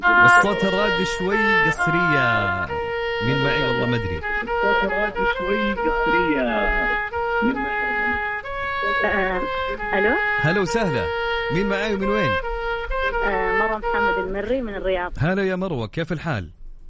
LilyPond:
\new Staff \with { instrumentName = "oboe" } { \time 4/4 \tempo 4 = 135 f'4 ais'2 a'4 | f'2 ais'2~ | ais'4. gis'8 ais'4 gis'8 ais'8 | c''4 ais'4. gis'4. |
ais'4 gis'2 cis''4~ | cis''4 c''4 gis'2 | ais'2. c''4 | ais'4 c''8 ais'8 a'4 ais'4 | }